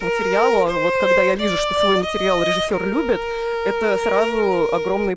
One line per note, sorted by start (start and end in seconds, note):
0.00 0.66 A#4
0.68 1.36 C5
1.38 2.02 D5
2.02 2.70 D#5
2.72 5.11 A#4